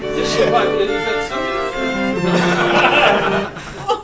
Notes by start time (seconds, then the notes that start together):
0.00 D3 A3 F#4 D5
0.84 D4 A4 F5
1.28 C4 G4 C5 E5
1.51 A#3
1.71 A3 C4 F5
1.93 G3
2.14 F3 F4 A5
2.57 A#3 A#4 D5
3.01 A3 G4
3.25 G3 D#5